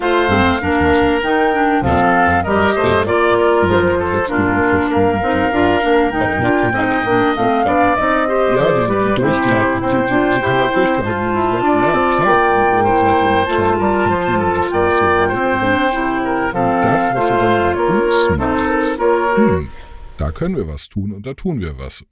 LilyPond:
<<
  \new Staff \with { instrumentName = "flute" } { \time 4/4 \tempo 4 = 98 f''2 g''4 f''4 | dis''4 d''4 c''4 ais'4 | f''2 g''2 | f''4 dis''4 d''4 c''4 |
g''2 a''2 | g''2 a''2 | g''2. f''4~ | f''4 cis''4 c''8 ais'8 cis''4 | }
  \new Staff \with { instrumentName = "oboe" } { \time 4/4 c''4 ais'2 a'4 | ais'8 c''8 d''8 ais'4 a'8 f'4 | ais'2. dis''4~ | dis''8 d''4 c''4 b'8 g'4 |
c''2. d''4~ | d''4 c''4. ais'8 c''8 a'8 | d''4 c''4. ais'8 a'4 | c''4 ais'4 a'4 ais'4 | }
  \new Staff \with { instrumentName = "clarinet" } { \time 4/4 f'8 c'8 d'4 dis'8 d'8 c'4 | g'4 f'2 d'4~ | d'8 dis'8 f'8 d'8 dis'8 f'8 dis'8 d'8 | c'8 d'8 dis'8 g'8 gis'8 g'8 e'4~ |
e'8 f'8 g'8 e'8 f'2~ | f'4 e'4 f'2~ | f'4. d'8 e'4 c'4 | f'2 dis'4 f'8 fis'8 | }
  \new Staff \with { instrumentName = "bassoon" } { \time 4/4 a4 ais4 dis4 f4 | g8 a8 ais4 f4 ais,4 | ais8 c'8 d'8 ais8 dis'8 d'8 c'8 ais8 | a8 b8 c'4 f8 g8 c4 |
c'8 d'8 e'8 c'8 f'8 e'8 d'8 c'8 | ais2 a8 g8 f4 | ais4 c'4 c4 f4 | a4 ais4 c'4 ais4 | }
>>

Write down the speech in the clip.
wenn sie es nicht machen. Ja, Nicht? Weil die USA so. über eine Gesetzgebung verfügen, die auch Auf nationale Ebene zurückgreifen kann. ja, die, die, Durchgreifen Die, die, die, sie kann halt durchgreifen, indem sie sagt, naja, klar, äh, seid ihr neutral und ihr könnt tun und lassen, was ihr wollt, aber das, was ihr dann bei uns macht, hm, da können wir was tun und da tun wir was.